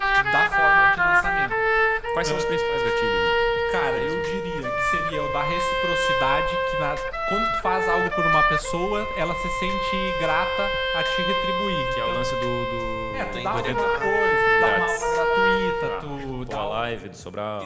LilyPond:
\new Staff \with { instrumentName = "oboe" } { \time 4/4 \tempo 4 = 120 g'8 gis'8 g'4 f'8 g'8 a'4 | ais'1~ | ais'4~ ais'16 d''4 c''4.~ c''16~ | c''2~ c''16 e''4 a'8.~ |
a'16 d''4 c''2~ c''8.~ | c''1~ | c''2.~ c''8 ais'8 | a'2 ais'2 | }